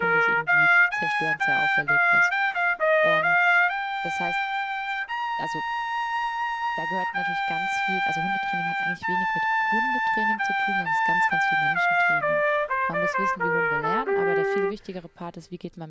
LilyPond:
\new Staff \with { instrumentName = "trumpet" } { \time 4/4 \tempo 4 = 130 ais'4 f''4 gis''4 g''4 | f''4 g''8 f''8 dis''4 f''4 | g''2. ais''4~ | ais''2.~ ais''8 g''8~ |
g''2.~ g''8 a''8~ | a''2~ a''8 g''4 a''8~ | a''8 g''4 f''4 d''4 c''8 | d''8 c''8 ais'4 a'8 g'4. | }